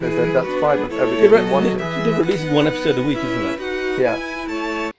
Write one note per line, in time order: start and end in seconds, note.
0.00 0.44 E3
0.00 0.45 E4
0.00 0.43 G#4
0.00 0.90 B4
0.43 0.90 B3
0.43 0.89 D4
0.43 0.65 F#4
0.70 0.89 G#4
0.89 1.34 A3
0.89 1.34 E4
0.89 1.78 A4
0.89 1.32 C#5
1.32 1.79 F#3
1.32 1.80 F#4
1.32 1.77 D#5
1.78 2.23 E3
1.78 2.24 G#4
1.78 4.49 B4
1.78 2.22 E5
2.22 3.13 B3
2.22 3.13 D#4
2.22 3.12 F#5
3.13 3.58 C#4
3.13 3.58 E4
3.13 3.59 E5
3.58 4.03 D#4
3.58 4.03 F#4
3.58 4.04 F#5
4.03 4.47 E4
4.03 4.91 E4
4.03 4.48 G#5
4.47 4.91 A3
4.47 4.91 C#5
4.47 4.91 A5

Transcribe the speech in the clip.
They said that's fine, that's everything we wanted. they're releasing one episode a week, isn't it? Yeah.